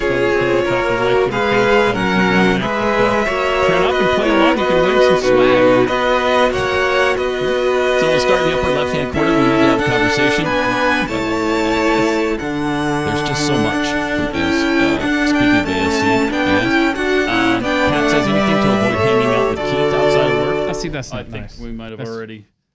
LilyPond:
<<
  \new Staff \with { instrumentName = "violin" } { \time 4/4 \tempo 4 = 92 cis''2 f''4 fis''4 | e''2 dis''8 cis''8 dis''4 | b'4 dis''4 fis''4 dis''4~ | dis''2 e''4 fis''4 |
gis''4 a''2 fis''4~ | fis''2 g''4 fis''8 g''8 | a''4 g''4 fis''4 g''8 fis''8 | e''2 d''2 | }
  \new Staff \with { instrumentName = "violin" } { \time 4/4 gis'4 ais'4 b'4 ais'4 | b'4 cis''4 b'8 ais'8 b'4 | fis'4 b'4 cis''4 b'4~ | b'2 a'2 |
b'4 cis''2 a'4~ | a'1~ | a'2. d''4~ | d''4 cis''4 a'2 | }
  \new Staff \with { instrumentName = "viola" } { \time 4/4 f'4. fis'8 gis'4 cis'4 | gis'4 fis'4. e'8 fis'4 | dis'4 fis'2.~ | fis'2 e'4 d'4~ |
d'4 e'2 d'4~ | d'2 e'4 d'4 | cis'4 d'8 e'8 fis'8 e'8 d'4 | b'4 a'8 g'8 fis'2 | }
  \new Staff \with { instrumentName = "cello" } { \time 4/4 cis'8 c'8 ais4 gis4 fis4 | gis4 ais4 b2 | b,4 b4 ais4 b4~ | b2 cis'4 d'4 |
b4 a2 d4~ | d4 d'4 cis'4 d'4 | a4 b8 cis'8 d'8 cis'8 b8 a8 | g4 a4 d2 | }
>>